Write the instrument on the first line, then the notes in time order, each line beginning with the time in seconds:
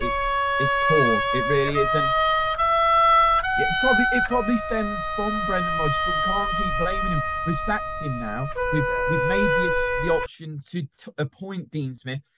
oboe
0.00 C#5
1.74 D#5
2.57 E5
3.42 F#5
4.30 D#5
8.55 B4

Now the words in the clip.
It's it's poor. It really is. And It probably it probably stems from Brendan Rodgers, but we can't keep blaming him. We've sacked him now. We've yeah. we've made the the option to t- appoint Dean Smith,